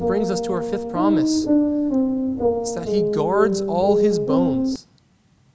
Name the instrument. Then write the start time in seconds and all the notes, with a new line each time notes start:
tuba
0.00 A#3
0.94 D#4
1.45 D4
1.90 C4
2.39 A#3
2.85 G#3
3.32 G3
3.83 G#3
4.27 C4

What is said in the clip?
brings us to our fifth promise. It's that he guards all his bones.